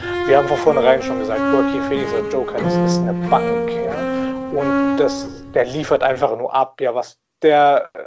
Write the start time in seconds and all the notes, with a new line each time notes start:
0.00 F4
0.66 A#3
0.98 C4
1.32 C#4
1.94 G#3
2.62 F3
3.27 A#3
3.93 C4
4.58 C#4